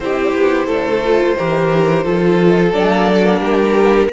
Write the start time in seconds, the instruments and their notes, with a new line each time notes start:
0.00 cello C4, viola E4, violin G4 C5
0.34 cello B3
0.66 cello A3, violin A4
1.04 viola F4
1.38 cello E3, viola G4, violin A#4
2.03 cello F3, viola F4, violin A4
2.72 cello F#3, viola D4, violin D5
3.40 cello G3, violin G4 A#4